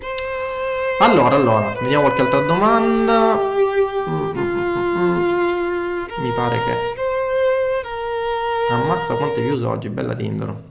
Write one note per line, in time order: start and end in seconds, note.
0.02 1.75 C5
1.75 2.62 B4
2.64 4.35 G4
4.35 6.09 F4
6.09 6.96 A#4
6.96 7.83 C5
7.83 9.55 A#4